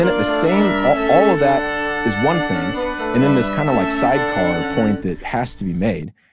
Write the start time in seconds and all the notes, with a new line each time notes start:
0.00 A#3 D4 F4 D5
0.25 A3
0.46 G3 A#4 E5
0.90 A3 C#4 A4
1.36 D3 D4 F#5
2.31 D4
2.51 C#4
2.73 B3 B4
2.98 A3
3.19 G3 E5
3.65 A3 C#4 A4
4.11 D3 D4 F#5
4.56 C#4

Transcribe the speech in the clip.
then at the same, all, all of that is one thing. And then this kind of like sidecar point that has to be made